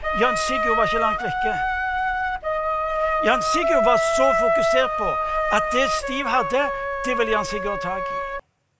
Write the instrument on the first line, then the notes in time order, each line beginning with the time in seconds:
flute
0.02 D#5
1.18 F#5
2.42 D#5
3.61 E5
4.80 D#5
6.01 C#5